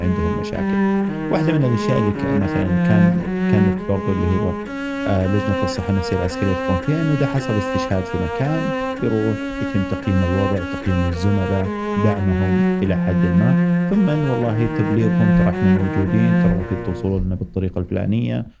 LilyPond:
\new Staff \with { instrumentName = "cello" } { \time 4/4 \tempo 4 = 112 gis4 g4 dis4 gis4 | cis8 dis8 f4 fis4 gis4~ | gis8. cis'4 c'4 ais4 c'16~ | c'8. cis'4 c'4 ais4 c'16~ |
c'8. cis'2 c'4 cis'16~ | cis'16 c'8 ais4 gis4 fis4~ fis16 | f2 ais4 dis4 | f4 fis8 dis8 f4 ais,4 | }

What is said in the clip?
عندهم مشاكل. واحدة من الأشياء اللي مثلا كان كانت برضو اللي هو آه، لجنة الصحة النفسية العسكرية تقوم فيها إنه إذا حصل استشهاد في مكان يروح يتم تقييم الوضع تقييم الزملاء دعمهم إلى حد ما. ثم والله تبليغهم ترى إحنا موجودين ترى ممكن توصلوا لنا بالطريقة الفلانية.